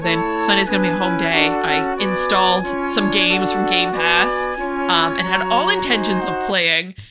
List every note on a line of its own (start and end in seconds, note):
0.00 0.66 A3
0.00 0.66 E4
0.00 0.65 C#5
0.00 0.66 A5
0.65 0.99 B3
0.65 0.98 D4
0.65 1.30 B4
0.65 1.30 G#5
0.98 1.31 C#4
0.98 1.29 E4
1.29 1.64 D4
1.29 2.60 F#4
1.29 1.96 A4
1.29 1.96 F#5
1.64 1.96 C#4
1.96 2.61 B3
1.96 2.61 D5
1.96 3.28 G#5
2.60 2.95 C#4
2.60 3.25 F4
2.60 3.28 C#5
2.95 3.92 D4
3.25 4.55 F#4
3.25 3.92 A4
3.25 3.92 F#5
3.92 4.57 B3
3.92 4.57 D5
3.92 5.21 G#5
4.55 5.22 C#4
4.55 5.21 F4
4.55 5.88 C#5
5.21 5.88 F#3
5.21 6.52 F#4
5.21 5.86 A#5
5.88 6.52 D#4
5.88 6.52 C5
5.88 6.19 G#5
6.19 6.52 F#5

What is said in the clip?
Then Sunday's gonna be a home day. I installed some games from Game Pass, um, and had all intentions of playing,